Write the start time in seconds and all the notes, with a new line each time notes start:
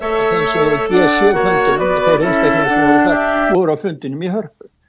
0.00 A3 A4 C#5 E5
0.89 D4 D5 F#5
1.32 A#3 F#4 C#5
1.77 B3 B4 D5
2.20 C#4 E4 A4 E5
2.64 D4 F#5
3.10 G4 E5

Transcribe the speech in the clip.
af þeim sem voru G7-fundunum, þeir einstaklega sem voru þar, voru á fundunum í hörpu.